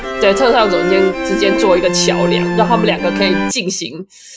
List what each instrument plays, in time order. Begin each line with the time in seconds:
0.00 cello C4, viola G4, violin C5 E5
0.31 cello A#3
0.58 cello D4, viola F4, violin F5
1.12 cello C4, viola E4, violin G5
1.71 violin A5
1.83 cello F3, viola F4
2.70 viola E4
2.97 cello G3, viola D4, violin G5
3.28 violin B4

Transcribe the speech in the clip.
对特效总监之间做一个桥梁，让他们两个可以进行。